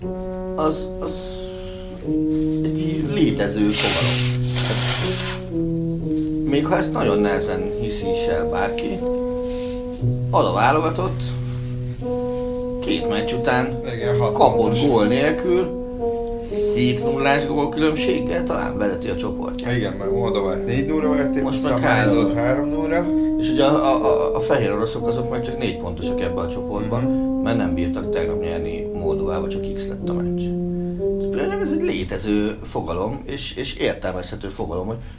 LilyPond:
\new Staff \with { instrumentName = "tuba" } { \time 4/4 \tempo 4 = 60 fis2 dis4 cis4 | b,4 fis8 e8 dis4 gis4 | ais4 b4 b,2 | b4 ais4 gis8 ais8 b4 |
ais8 gis8 ais4 b2 | g4 c'4 d'4 dis'4 | a4 ais4 b4 c'4 | gis4 g4 f4 g4 | }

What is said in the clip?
az, az egy létező fogalom. Tehát, még ha ezt nagyon nehezen hiszi is el bárki, az a válogatott két meccs után Igen, kapott pontos. gól nélkül, 7 0 gól különbséggel talán vezeti a csoportját. Igen, mert Moldovát 4 0 verték, Most meg meg három. 3 0 És ugye a, a, a, fehér oroszok azok meg csak négy pontosak ebbe a csoportban, Mhm. mert nem bírtak tegnap nyerni Moldovába, csak X lett a meccs. Tehát például ez egy létező fogalom, és, és értelmezhető fogalom, hogy